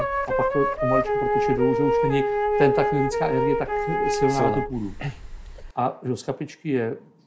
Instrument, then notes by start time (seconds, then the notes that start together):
flute
0.00 C#5
0.29 C5
0.49 C#5
0.77 D#5
1.05 G#4
1.57 A#4
2.09 G#4
3.11 A#4
3.67 G#4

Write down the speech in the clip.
a pak to pomaličku proteče dolů, že už není ten, ta kinetická energie tak silná Silná. na tu půdu. A že z kapičky je